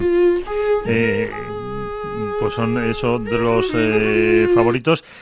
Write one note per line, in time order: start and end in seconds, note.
0.00 0.43 F4
0.46 0.85 G#4
0.85 1.28 A#4
1.31 3.26 G#4
3.26 3.47 A#4
3.49 3.69 F#4
3.69 3.90 D#4
3.90 4.01 G#4
4.04 4.12 F#4
4.12 4.77 F4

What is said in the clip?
Eh, pues son esos de los eh, favoritos.